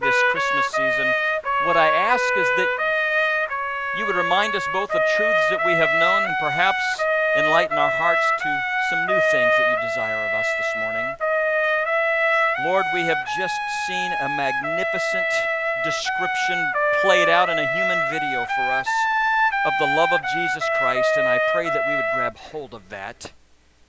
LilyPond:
\new Staff \with { instrumentName = "trumpet" } { \time 4/4 \tempo 4 = 86 b'8 cis''8 dis''4 cis''4 b'4 | dis''4 cis''2 dis''4 | e''4 fis''4 dis''4 e''4 | fis''4 dis''4 e''2 |
dis''4 e''4 fis''4 gis''4~ | gis''4 e''2 fis''4 | d''4 e''4 fis''8 g''8 a''4 | g''4 fis''8 e''8 dis''4 e''4 | }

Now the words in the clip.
this Christmas season, what I ask is that you would remind us both of truths that we have known and perhaps enlighten our hearts to some new things that you desire of us this morning. Lord, we have just seen a magnificent description played out in a human video for us of the love of Jesus Christ, and I pray that we would grab hold of that.